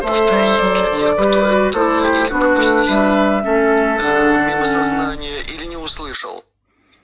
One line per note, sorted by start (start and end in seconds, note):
0.00 0.29 A3
0.00 1.15 A4
0.00 1.13 C5
0.00 0.57 E5
0.29 0.58 G3
0.57 0.89 F#3
0.57 1.70 D5
0.90 1.17 D3
1.16 1.73 G3
1.16 1.46 G4
1.16 1.73 B4
1.46 1.74 F#4
1.73 2.30 A3
1.73 2.29 E4
1.73 2.01 A4
1.73 2.30 C5
2.02 2.29 G4
2.29 2.56 B3
2.29 3.41 D4
2.29 2.85 F#4
2.29 2.87 B4
2.56 2.84 A3
2.85 3.45 G3
2.85 3.42 B4
2.85 4.00 E5
3.41 4.00 A3
3.41 3.98 C#4
3.41 5.14 A4
3.99 5.14 D3
3.99 4.56 D4
3.99 5.13 F#5
4.58 5.14 C#4